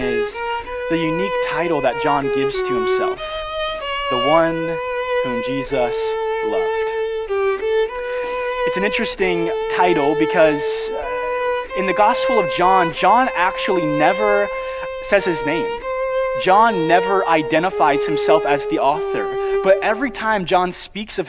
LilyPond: \new Staff \with { instrumentName = "violin" } { \time 4/4 \tempo 4 = 95 gis'8 ais'8 b'2 ais'8 gis'8 | fis'4 dis''4 cis''4 b'4~ | b'4 a'2~ a'8 g'8 | a'8 b'2 a'4.~ |
a'4. b'4 c''4. | b'8 c''2.~ c''8 | ais'4 c''4 ais'2 | gis'2 g'2 | }